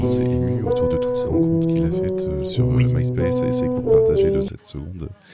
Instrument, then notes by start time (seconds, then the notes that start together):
tuba
0.00 B2
0.65 B3
1.31 E3
1.90 F#3
2.56 B2
3.19 B3
3.86 A3
4.13 G3